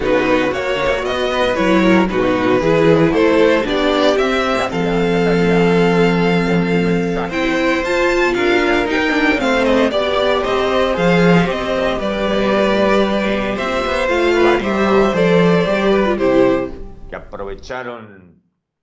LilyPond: <<
  \new Staff \with { instrumentName = "violin" } { \time 4/4 \tempo 4 = 115 b'4 cis''4 dis''4 cis''4 | b'2 c''4 d''4 | e''4 f''2.~ | f''2 g''4 a''4 |
f''4 g''4 f''8 dis''8 d''4 | dis''4 f''4 dis''4 d''4~ | d''2 e''4 f''4 | e''4 d''2 c''4 | }
  \new Staff \with { instrumentName = "violin" } { \time 4/4 fis'2~ fis'8 b'4 ais'8 | fis'4 gis'4 a'4 g'4~ | g'4 a'2.~ | a'2 c''2 |
ais'2 c''4 d''4 | c''2. b'4~ | b'2 c''4. b'8 | c''2~ c''8 b'8 g'4 | }
  \new Staff \with { instrumentName = "viola" } { \time 4/4 dis'4 fis'2 e'4 | dis'4 e'2 d'4 | c'1~ | c'2 e'4 f'4~ |
f'4 dis'8 d'8 c'4 g'4~ | g'4 gis'4 g'2~ | g'2. f'4 | g'4 a'4 g'8. f'16 e'4 | }
  \new Staff \with { instrumentName = "cello" } { \time 4/4 b4 ais4 b4 fis4 | b,4 e4 a4 b4 | c'4 f2.~ | f2 c'4 f'4 |
d'4 dis'4 a4 b4 | c'4 f4 c'4 g4~ | g2 c'8 b8 a4 | g4 f4 g4 c4 | }
>>